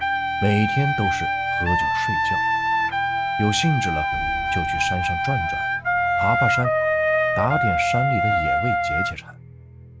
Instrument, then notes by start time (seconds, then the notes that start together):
trumpet
0.00 G5
1.65 A5
2.91 G5
5.84 F5
6.64 D#5
7.49 F5